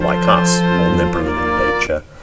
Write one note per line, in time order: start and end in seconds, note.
0.00 1.23 F3
0.00 1.87 F4
0.00 1.24 A4
0.00 1.24 C5
1.24 1.87 A#3
1.24 1.86 A#4
1.24 1.87 D5